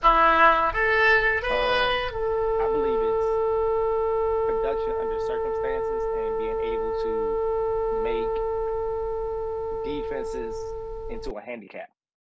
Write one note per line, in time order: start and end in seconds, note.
0.02 0.73 E4
0.73 1.42 A4
1.42 2.11 B4
2.11 11.29 A4